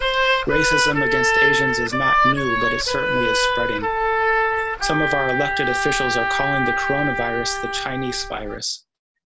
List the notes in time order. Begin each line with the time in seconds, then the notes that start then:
0.00 C5
0.48 B4
0.94 A4
1.91 D5
2.35 C#5
2.86 B4
3.81 A4
4.79 G4